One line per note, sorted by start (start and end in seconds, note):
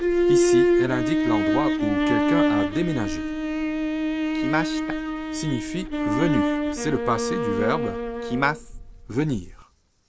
0.00 0.88 F4
0.88 1.79 D#4
1.79 2.70 D4
2.71 5.90 D#4
5.90 6.76 D4
6.76 8.58 A#3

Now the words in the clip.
Ici, elle indique l'endroit où quelqu'un a déménagé. Kimashita signifie venu. C'est le passé du verbe kimas venir.